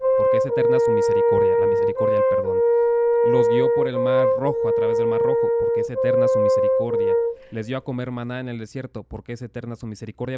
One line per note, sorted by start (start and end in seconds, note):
0.00 0.48 C5
0.48 1.95 A#4
1.95 2.44 C5
2.44 3.91 A#4
3.92 4.42 C5
4.44 5.92 A#4
5.94 6.88 C5
6.88 7.37 A#4